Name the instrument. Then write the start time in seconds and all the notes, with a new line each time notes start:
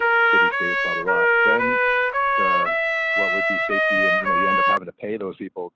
trumpet
0.00 A#4
0.51 C#5
1.06 A#4
1.58 B4
2.12 C#5
2.65 E5
3.69 D#5
4.24 C#5